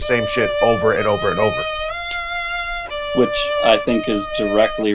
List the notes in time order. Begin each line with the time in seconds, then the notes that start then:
0.01 D5
0.97 D#5
1.90 F5
2.89 D5
3.87 D#5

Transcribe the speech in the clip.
same shit over and over and over. which I think is directly